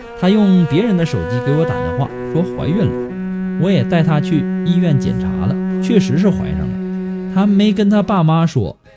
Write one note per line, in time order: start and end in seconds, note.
0.00 1.02 A#3
1.03 2.05 B3
2.07 3.09 B2
3.09 8.17 F#3